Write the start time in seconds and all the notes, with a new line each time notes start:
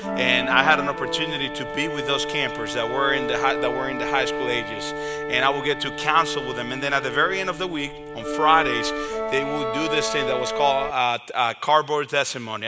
0.00 G3 C#4 A4 E5
0.48 F#3
0.91 E3 D4 F#5
1.40 D3
8.18 D4 A4 D5
9.08 A3 C#5 E5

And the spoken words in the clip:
and I had an opportunity to be with those campers that were in the high, that were in the high school ages. And I would get to counsel with them. And then at the very end of the week, on Fridays, they would do this thing that was called uh, uh, cardboard testimony.